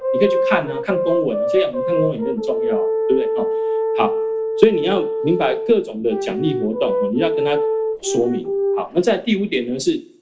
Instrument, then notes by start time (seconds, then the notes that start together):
horn
0.00 C5
0.65 A#4
0.86 C5
1.31 D5
1.72 C5
2.18 A#4
2.37 A4
6.09 G4
6.28 F#4
6.72 B4
7.14 A4
8.02 G4
8.22 F#4
8.43 G4